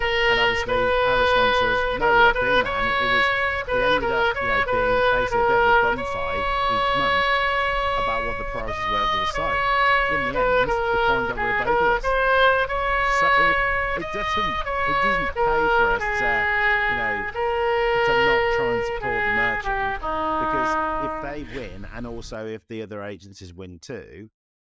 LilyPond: \new Staff \with { instrumentName = "oboe" } { \time 4/4 \tempo 4 = 90 ais'4 b'2 ais'8 b'8 | cis''4. b'8 ais'8 cis''8 b'4 | ais'4 cis''2.~ | cis''4 dis''4 cis''4. b'8 |
ais'4 gis'8 ais'8 c''4 cis''4~ | cis''4 dis''4 cis''4 ais'4 | gis'2 ais'2~ | ais'8 gis'4 g'8 dis'2 | }